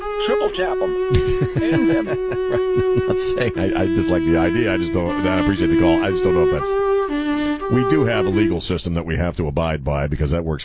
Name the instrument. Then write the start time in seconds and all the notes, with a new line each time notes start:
viola
0.00 G#4
0.54 F#4
1.57 E4
2.04 F#4
3.54 E4
5.05 D4
5.56 E4
6.07 F#4
6.58 G4
7.08 D4
7.60 G4
8.11 F#4
8.32 E4